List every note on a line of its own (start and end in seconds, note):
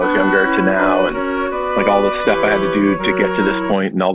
0.00 0.36 B3
0.00 0.36 D4
0.00 0.72 F#4
0.00 1.12 B4
0.36 0.74 C#4
0.36 0.75 E4
0.75 1.11 D4
0.75 2.25 F#4
0.75 1.13 B4
1.11 1.49 C#4
1.11 1.50 A#4
1.11 1.51 C#5
1.50 2.23 B3
1.50 2.98 B4
1.50 2.26 D5
2.23 2.97 E3
2.23 2.97 G4
2.23 3.72 C#5
2.97 3.72 F#3
2.97 3.34 F#4
2.97 3.72 A#4
3.37 3.72 E4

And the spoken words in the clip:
was younger to now, and like all the stuff I had to do to get to this point, and all